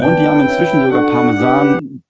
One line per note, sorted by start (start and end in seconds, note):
0.00 0.46 B3
0.00 0.44 D4
0.00 0.90 B4
0.00 0.90 G5
0.44 0.90 C#4
0.44 0.89 E4
0.90 1.79 D4
0.90 1.36 F#4
0.90 1.35 A4
0.90 1.79 F#5
1.36 1.79 G4
1.36 1.79 B4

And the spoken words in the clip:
Und die haben inzwischen sogar Parmesan